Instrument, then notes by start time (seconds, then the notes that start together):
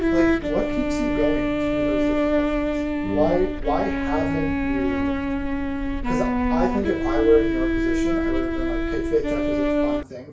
viola
0.00 E4
0.41 D4
3.63 C#4
6.03 B3
6.83 E4
9.23 D4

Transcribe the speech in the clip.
like, what keeps you going through those difficulties? Hmm. Why why haven't you? Because I think if I were in your position, I would have been like, okay, Faith Tech was a fun thing